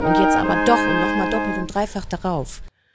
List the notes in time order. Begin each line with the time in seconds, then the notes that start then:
0.00 D#4 A#4 G5
0.42 G#3 C5 G#5